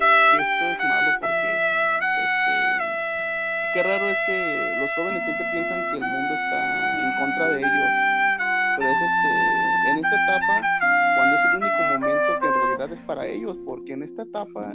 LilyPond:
\new Staff \with { instrumentName = "trumpet" } { \time 4/4 \tempo 4 = 150 e''4 g''4 fis''4 e''4~ | e''4 fis''2 e''4~ | e''1~ | e''2. fis''4~ |
fis''2. g''4~ | g''4 fis''4 a''2~ | a''4 g''4 a''8 g''8 f''4~ | f''4 e''4 d''4 c''4 | }